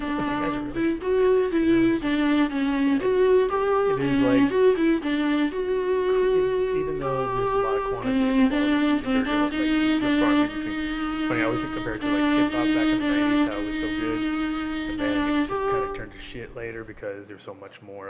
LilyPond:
\new Staff \with { instrumentName = "viola" } { \time 4/4 \tempo 4 = 120 d'4. e'8 fis'4 e'4 | d'4 cis'4 fis'4 g'4 | cis'4 fis'8 e'8 d'4 fis'4~ | fis'2 g'2 |
c'4 d'4 c'8 d'8 dis'4 | d'4 dis'2. | d'4 dis'4 d'4 dis'4~ | dis'2 d'4 g'4 | }